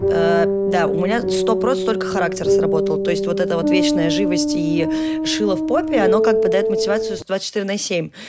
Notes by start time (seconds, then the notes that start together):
0.00 G3
1.19 F#3
2.43 G3
3.60 D4
4.78 D#4
5.99 A3